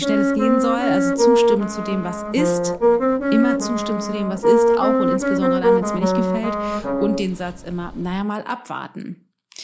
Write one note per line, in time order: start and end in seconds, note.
0.00 0.37 C#4
0.37 0.77 C4
0.78 1.17 C#4
1.17 1.57 A#3
1.58 2.35 G#3
2.35 2.75 F3
2.80 2.99 A#3
2.99 3.19 C4
3.19 3.58 C#4
3.58 4.39 G#3
4.41 4.79 A#3
4.79 5.19 C4
5.20 5.40 C#4
5.40 5.60 C4
5.62 5.80 A#3
5.80 5.99 G#3
5.99 6.40 F#3
6.41 6.82 G#3
6.82 7.22 C#3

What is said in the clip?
schnell es gehen soll. Also zustimmen zu dem, was ist. Immer zustimmen zu dem, was ist, auch und insbesondere dann, wenn es mir nicht gefällt. Und den Satz immer, naja, mal abwarten.